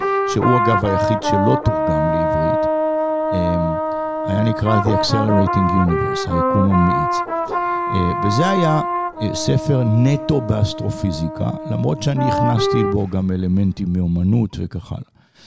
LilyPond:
\new Staff \with { instrumentName = "trombone" } { \time 4/4 \tempo 4 = 148 g'4 f'4 dis'4 d'4 | dis'1~ | dis'2.~ dis'8 f'8 | dis'8 cis'8 dis'8 f'4 g'4 c'8~ |
c'8 f'4. e'8 f'4.~ | f'2~ f'8 dis'4.~ | dis'1~ | dis'2 d'4 g'4 | }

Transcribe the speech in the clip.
שהוא אגב היחיד שלא תורגם לעברית, אה, היה נקרא The Accelerating Universe, היקום המאיץ. וזה היה ספר נטו באסטרופיזיקה, למרות שאני הכנסתי בו גם אלמנטים מאומנות וכך הלאה.